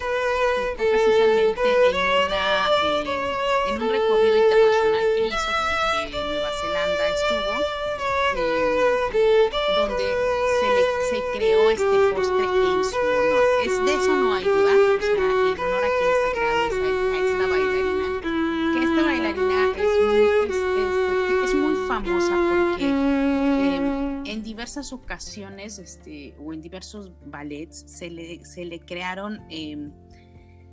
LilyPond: \new Staff \with { instrumentName = "violin" } { \time 4/4 \tempo 4 = 79 b'4 a'4 b'8 cis''8 d''4 | cis''4 a'2 e''4 | d''2~ d''8 cis''8 b'4 | a'8 d''8 b'2 a'8 g'8 |
fis'4 b'4 fis'4 g'8. gis'16 | fis'8 b'4 ais'8 fis'2 | e'4. fis'8 gis'4 fis'4~ | fis'4 f'4 cis'2 | }